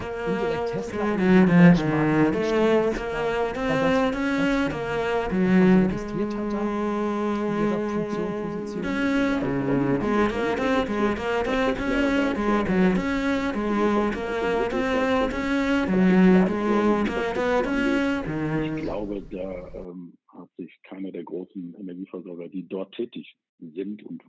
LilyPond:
\new Staff \with { instrumentName = "cello" } { \time 4/4 \tempo 4 = 102 ais4. gis8 fis8 f8 dis4 | a4 ais4 c'4 cis'4 | ais4 fis4 gis2~ | gis2. cis'4 |
cis4 gis8 ais8 c'8 gis8 ais8 c'8 | cis'4 gis8 fis8 cis'4 gis4 | ais4 c'4 cis'4 fis4 | gis4 ais8 b8 cis'4 dis4 | }